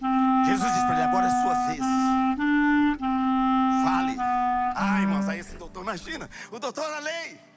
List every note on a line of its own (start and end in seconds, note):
0.00 0.58 C4
0.58 1.77 B3
1.77 2.36 C4
2.36 2.96 D4
2.99 4.15 C4
4.15 4.75 B3
4.76 5.36 G3